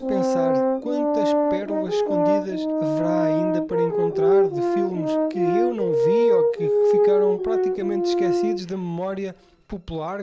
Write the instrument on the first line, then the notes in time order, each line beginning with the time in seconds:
horn
0.00 C4
0.83 D4
1.66 D#4
1.87 G#4
2.06 D4
2.49 D#4
3.69 A#4
3.89 G#4
4.12 G4
4.50 F4
4.94 D#4
5.33 F4
5.77 A#4
6.55 G#4
7.37 F#4
7.80 F4